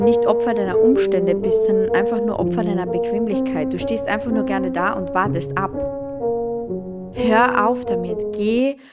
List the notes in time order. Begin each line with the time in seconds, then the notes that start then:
0.00 A#3
0.71 A3
0.93 G3
1.42 A3
1.88 A#3
2.39 F3
2.85 A#3
3.30 C4
3.79 C#4
4.30 C4
4.75 C#4
5.24 C#3
5.73 C#4
6.20 A#3
6.68 F#3
7.16 B3
7.85 A#3
8.07 G#3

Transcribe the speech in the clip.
nicht Opfer deiner Umstände bist, sondern einfach nur Opfer deiner Bequemlichkeit. Du stehst einfach nur gerne da und wartest ab. Hör auf damit, geh